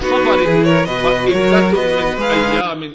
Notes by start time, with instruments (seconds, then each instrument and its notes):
0.01 cello B3, viola D#4, violin F#4 B4
0.44 cello E3, viola E4, violin G#4
0.63 violin A#4 C#5
0.85 cello B2, viola F#4, violin B4 D#5
1.29 cello F#3, violin A#4 C#5
1.74 cello B3, violin B4 D#5
2.16 cello G#3, viola G#4, violin F5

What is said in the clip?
سفر فعدت من ایام